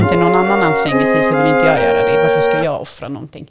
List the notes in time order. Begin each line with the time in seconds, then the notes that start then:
0.00 C#4 F4 G#4 F5
0.44 F#4 A#4
0.88 C4 G#4 C5 D#5
1.32 F5
1.75 A#3 A#4 C#5 G5